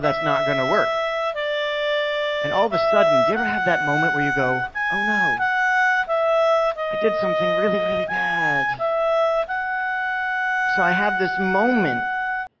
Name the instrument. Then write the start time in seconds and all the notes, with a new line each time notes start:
clarinet
0.02 E5
1.34 D5
2.70 E5
3.34 F#5
4.73 G#5
5.38 F#5
6.06 E5
6.75 D#5
8.07 G#5
8.78 E5
9.47 F#5